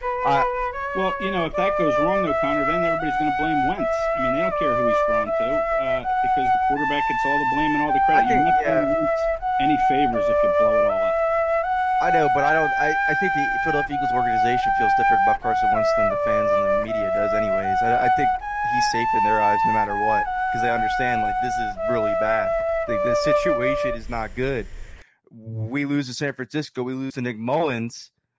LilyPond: \new Staff \with { instrumentName = "flute" } { \time 4/4 \tempo 4 = 80 b'4 cis''4 d''4 e''4 | fis''4 e''4 d''4 e''4 | fis''4 a''4. g''8 fis''8 e''8~ | e''8 fis''4 d''4 e''4 fis''8~ |
fis''8 g''2 fis''4 g''8~ | g''8 fis''8 e''8 d''4 e''4 fis''8~ | fis''8 gis''8. a''4~ a''16 gis''8 fis''4~ | fis''4 e''4. d''4. | }